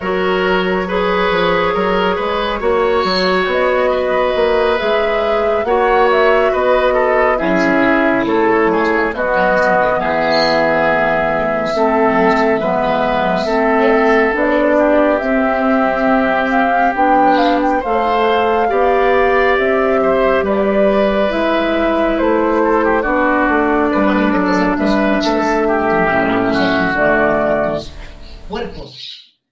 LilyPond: <<
  \new Staff \with { instrumentName = "flute" } { \time 4/4 \tempo 4 = 69 cis''1 | dis''4. e''4 fis''8 e''8 dis''8~ | dis''8 e''4 cis''4 dis''4 e''8~ | e''1~ |
e''8 d''4 e''4. f''8 g''8 | f''16 g''16 f''2 e''4 d''8~ | d''8 e''4 c''4 d''4.~ | d''8 e''2~ e''8 d''4 | }
  \new Staff \with { instrumentName = "oboe" } { \time 4/4 ais'4 b'4 ais'8 b'8 cis''4~ | cis''8 b'2 cis''4 b'8 | a'8 gis'4 a'8 gis'8 fis'4 gis'8~ | gis'4. a'4 b'4 a'8~ |
a'4 g'2.~ | g'8 c''4 d''4. c''8 b'8~ | b'2 a'16 g'16 fis'4 b'8 | a'8 b'8 a'8 g'4 fis'4. | }
  \new Staff \with { instrumentName = "clarinet" } { \time 4/4 fis'4 gis'2 fis'4~ | fis'4. gis'4 fis'4.~ | fis'8 e'2 b4.~ | b4. c'4 b4 c'8~ |
c'8 d'4 c'2 d'8~ | d'8 a'4 g'2~ g'8~ | g'8 e'2 d'4.~ | d'2 cis'4 a4 | }
  \new Staff \with { instrumentName = "bassoon" } { \time 4/4 fis4. f8 fis8 gis8 ais8 fis8 | b4 ais8 gis4 ais4 b8~ | b8 cis'4 a4 b4 e8~ | e4. a4 gis4 a8~ |
a8 b4 c'2 b8~ | b8 a4 b4 c'4 g8~ | g8 gis4 a4 b8 a8 g8 | fis8 g8 a4 a,4 d4 | }
>>